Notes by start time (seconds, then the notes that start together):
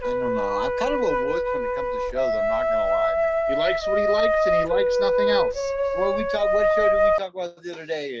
0.00 B4
2.14 E5
3.81 D#5
4.68 B4
5.53 C#5
6.36 D#5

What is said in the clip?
I don't know. I'm kind of a wuss when it comes to shows. I'm not gonna lie, man. He likes what he likes, and he likes nothing else. Well, we talked. What show did we talk about the other day?